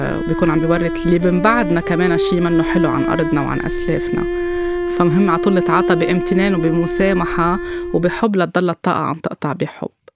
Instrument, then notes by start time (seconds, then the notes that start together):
viola
0.00 E4
1.19 D4
1.80 G4
2.37 E4
3.51 F4